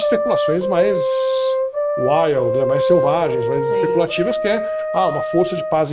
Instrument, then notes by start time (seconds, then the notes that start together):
horn
0.00 D5
0.59 C5
1.73 D5
2.34 C5
3.20 A#4
4.07 D#5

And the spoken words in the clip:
especulações mais wild, né, mais selvagens, mais Sim. especulativas, que é ah, uma força de paz